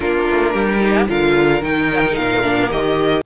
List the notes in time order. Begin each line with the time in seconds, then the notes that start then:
0.00 A#3 D4 F4 A#4
0.30 A3
0.53 G3 G4
0.80 D#4
1.07 D3 F4 A#4 F5
1.61 D#3 D#4 G5
2.15 A#2 F5
2.42 D4
2.69 D#3 G4 D#5